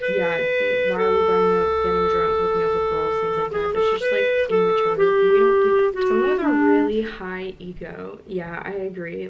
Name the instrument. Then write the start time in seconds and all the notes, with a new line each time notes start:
clarinet
0.00 B4
0.97 A4
3.51 G#4
3.73 A4
4.00 B4
4.49 A4
4.97 G4
5.93 F#4
6.40 D4